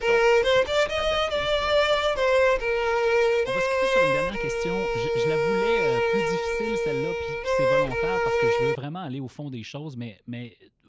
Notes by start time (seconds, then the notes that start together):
0.00 A#4
0.43 C5
0.67 D5
0.88 D#5
1.29 D5
2.15 C5
2.59 A#4
3.45 C5
4.32 A#4
7.44 C5
7.90 A#4